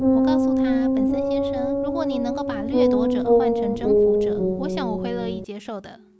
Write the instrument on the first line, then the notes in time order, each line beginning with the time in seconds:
tuba
0.00 C4
1.09 C#4
2.72 B3
3.24 A#3
3.83 G#3
4.37 F#3